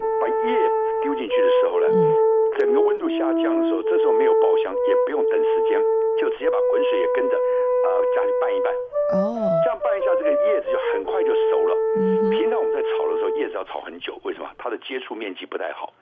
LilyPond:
\new Staff \with { instrumentName = "horn" } { \time 4/4 \tempo 4 = 141 a'2. b'4 | a'2 gis'4 e'4~ | e'4 a'2 b'4 | a'2. b'4~ |
b'1~ | b'4 d''4 e''4 d''8 c''8 | d''4 c''8 ais'8 a'2~ | a'1 | }